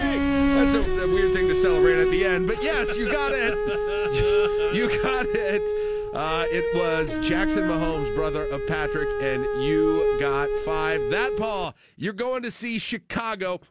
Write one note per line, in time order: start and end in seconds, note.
0.00 0.83 C#4
0.84 2.51 F#4
2.53 6.25 G#4
6.25 7.08 A#4
7.08 7.91 D#4
7.93 11.64 G#4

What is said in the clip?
That's a, a weird thing to celebrate at the end, but yes, you got it. you got it. Uh, it was Jackson Mahomes, brother of Patrick, and you got five. That, Paul, you're going to see Chicago.